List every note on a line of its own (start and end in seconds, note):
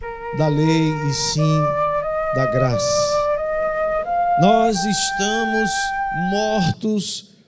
0.01 1.36 A#4
1.37 2.02 D5
2.02 2.70 D#5
2.70 3.36 D5
3.36 4.04 D#5
4.04 4.72 F5
4.74 6.74 G5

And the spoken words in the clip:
da lei e sim da graça. Nós estamos mortos